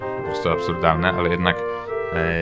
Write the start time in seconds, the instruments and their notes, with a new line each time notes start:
0.00 tuba C4, trombone D#4, horn G4, trumpet C5
0.22 tuba A#3, trombone D4
0.47 tuba A3, trombone C4, horn F4
0.71 tuba G3, horn G4
0.92 tuba F3, trombone F4, horn A4
1.41 tuba A#3, horn A#4, trumpet D5
1.86 tuba A3, trombone G4, trumpet E5
2.13 tuba G3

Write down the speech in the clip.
po prostu absurdalne, ale jednak